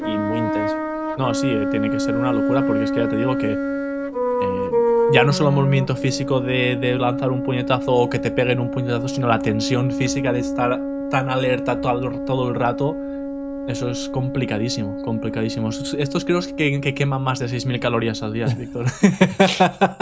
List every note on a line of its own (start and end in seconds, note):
0.00 1.18 D#4
1.20 4.12 C#4
4.12 4.70 B3
4.70 5.27 A#3
5.27 5.86 F#3
5.89 18.83 C#4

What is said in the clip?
muy intenso. No, sí, eh, tiene que ser una locura porque es que ya te digo que. Eh, ya no solo el movimiento físico de, de, lanzar un puñetazo o que te peguen un puñetazo, sino la tensión física de estar tan alerta todo, todo el rato, eso es complicadísimo, complicadísimo. Estos creo que, que queman más de 6.000 calorías al día, Víctor.